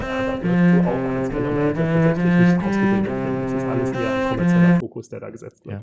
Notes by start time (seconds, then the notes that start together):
0.00 C4
0.43 F3
0.86 C3
1.32 D3
1.75 E3
2.16 F3
2.61 G3
3.07 C3
3.94 C4
4.38 F3